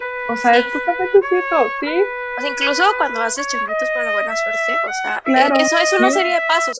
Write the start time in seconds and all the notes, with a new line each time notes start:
0.00 B4
1.21 C#5
1.85 B4
3.36 C#5
3.68 D#5
4.29 E5
4.87 F#5
5.24 E5
5.52 D#5
6.13 E5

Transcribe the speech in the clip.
O sea, es Sí. totalmente cierto, sí. O sea, incluso cuando haces changuitos por la buena suerte, o sea, e- Claro, eso es una sí. serie de pasos.